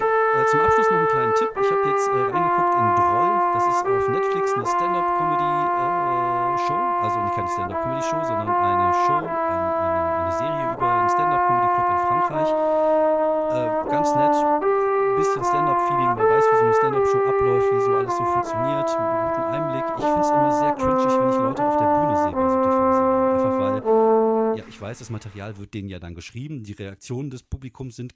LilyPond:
\new Staff \with { instrumentName = "trombone" } { \time 4/4 \tempo 4 = 78 a'2 g'4 f'4~ | f'4 g'4 f'2~ | f'2 e'4 f'4 | e'2 f'2 |
dis'2 d'4 g'4 | f'4 a'4 g'4. f'8 | e'2 d'4 c'4 | d'4 c'2 a4 | }